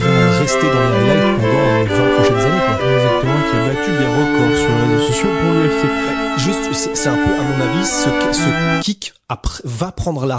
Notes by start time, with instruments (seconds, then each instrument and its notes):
0.00 cello F3, clarinet A4, violin C5 F5
0.46 cello C4, clarinet G4, violin E5
0.88 cello G3, violin B4 D5
1.18 clarinet F4
1.39 cello A3, clarinet E4, violin A4 C5
1.85 cello B3, clarinet D4, violin G4 D5
2.32 cello C4, clarinet C4, violin E5
2.53 violin C5
2.75 cello B3, clarinet G4, violin B4 D5
3.05 clarinet F4
3.22 cello C#4, clarinet E4, violin A4 E5
3.71 clarinet D4, cello D4, violin F#5
4.19 cello D3
5.09 cello A3, clarinet C#4, violin E5
6.95 cello D4, clarinet D4, violin F#5
7.44 cello C#4
7.55 clarinet E4
7.89 cello B3, clarinet D4, violin D5
8.35 cello E3, violin E5 G5
8.61 clarinet C#4